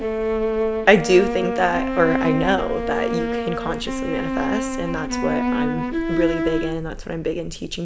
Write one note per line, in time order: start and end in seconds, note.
0.00 0.85 A3
0.91 1.72 A#3
1.72 2.57 C4
2.57 3.84 A#3
3.85 5.09 C4
5.09 5.92 B3
5.92 6.76 E4